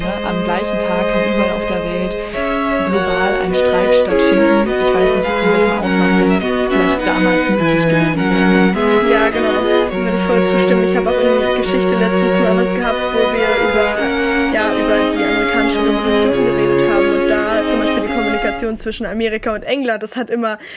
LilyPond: <<
  \new Staff \with { instrumentName = "violin" } { \time 4/4 \tempo 4 = 103 dis''1 | e''4 fis''4 dis''4 cis''4 | dis''4 f''4 fis''8. e''16 dis''8 e''8 | fis''4 gis''4 fis''4 e''4 |
dis''4 cis''2 dis''4 | cis''2 dis''4 f''4 | fis''4 dis''4 f''4 dis''4 | cis''2 dis''4 f''4 | }
  \new Staff \with { instrumentName = "violin" } { \time 4/4 c''1 | cis''2 b'4 gis'8 ais'8 | b'2 ais'4 fis'4 | b'2 ais'4 gis'4 |
fis'8 gis'8 ais'2 b'4 | ais'2 b'2 | ais'4 gis'2.~ | gis'1 | }
  \new Staff \with { instrumentName = "viola" } { \time 4/4 gis'1~ | gis'4 fis'2 e'4 | fis'4 gis'4 cis'4 b8 cis'8 | dis'4 e'8 dis'8 cis'4 b8 cis'8 |
dis'8 f'8 fis'2.~ | fis'2. gis'4 | cis'4 dis'4. cis'4 c'8 | f'2 dis'4 cis'4 | }
  \new Staff \with { instrumentName = "cello" } { \time 4/4 gis1 | cis'4 ais4 b4 cis'4 | b8 a8 gis4 fis4 b4~ | b4 e4 fis4 gis8 ais8 |
b4 fis2 b4 | fis2 b4 ais8 gis8 | ais4 c'4 cis'4 gis4 | cis4 cis'4 c'4 cis'4 | }
>>